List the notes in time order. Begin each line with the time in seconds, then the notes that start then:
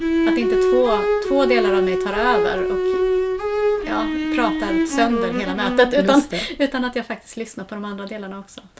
0.00 E4
0.39 F#4
0.85 G#4
1.24 F#4
2.11 G#4
2.54 F#4
3.39 G#4
3.83 D#4
4.67 E4
4.89 C#4
5.09 A#3
5.31 B3
5.45 C#4
5.55 B3